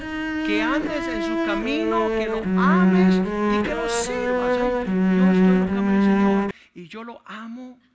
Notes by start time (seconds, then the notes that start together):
0.00 D#4
0.87 E4
1.61 A3
2.44 F#3
3.24 G#3
3.67 A#3
4.05 B3
4.86 F#3
5.68 G3